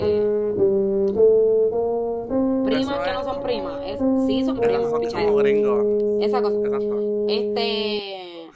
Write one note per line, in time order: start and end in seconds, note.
0.00 0.55 G#3
0.57 1.15 G3
1.15 1.71 A3
1.71 2.29 A#3
2.29 2.86 C4
2.87 3.98 C#4
3.98 4.56 C4
4.57 5.14 A#3
5.16 7.99 G#3